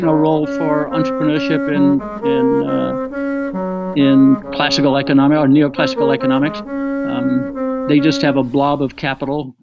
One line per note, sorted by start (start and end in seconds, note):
0.00 0.41 C#3
0.41 0.85 C#4
0.89 1.32 C4
1.32 1.73 C#4
1.73 1.95 F#3
1.98 2.20 G#3
2.20 2.64 A#3
2.64 3.09 C4
3.10 3.52 C#4
3.52 3.97 F#3
3.97 4.41 G#3
4.41 5.75 C#3
5.75 5.95 C4
5.95 6.17 A#3
6.19 6.41 C4
6.42 6.64 G#3
6.64 7.53 C#4
7.53 7.95 C4
7.95 8.40 C#4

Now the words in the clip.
no role for entrepreneurship in in uh, in classical economics or neoclassical economics. Um, they just have a blob of capital,